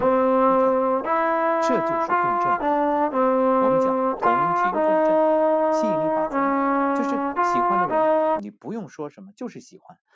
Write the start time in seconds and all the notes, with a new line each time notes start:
0.00 C4
1.04 E4
2.09 F4
2.60 D4
3.11 C4
4.22 F4
4.73 D#4
6.31 C#4
7.36 F4
7.89 D#4